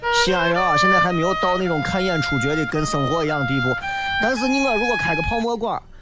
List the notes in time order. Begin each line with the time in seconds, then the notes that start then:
0.02 A#4
0.27 C5
0.54 D5
1.09 D#5
1.64 F5
2.74 D#5
3.27 F5
3.81 G5
4.36 G#5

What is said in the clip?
西安人啊，现在还没有到那种看演出觉得跟生活一样的地步。但是你我如果开个泡沫馆，